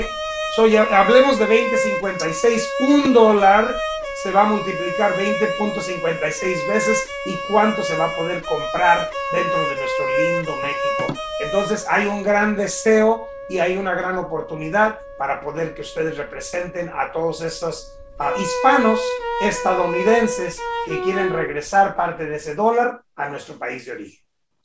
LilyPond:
\new Staff \with { instrumentName = "violin" } { \time 4/4 \tempo 4 = 89 dis''4 cis''4 c''4 cis''4~ | cis''4 dis''4 cis''2~ | cis''4. c''4 cis''4.~ | cis''8 dis''4 cis''4 c''4 cis''8~ |
cis''8 dis''4 cis''2~ cis''8~ | cis''1~ | cis''2. b'4~ | b'8 ais'8 b'4. ais'8 fis'4 | }